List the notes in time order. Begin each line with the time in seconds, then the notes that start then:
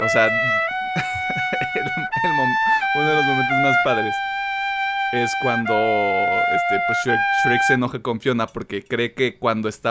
0.00 E5
0.68 F#5
2.11 A5
2.81 G5
3.50 F5
3.87 G5
5.65 F5
7.07 G5